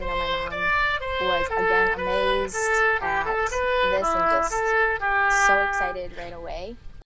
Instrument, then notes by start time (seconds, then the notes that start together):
oboe
0.00 C5
0.50 D5
1.00 C5
1.49 A4
1.97 B4
2.53 A4
3.00 G4
3.24 A4
3.51 B4
4.00 E4
4.50 A4
5.00 G4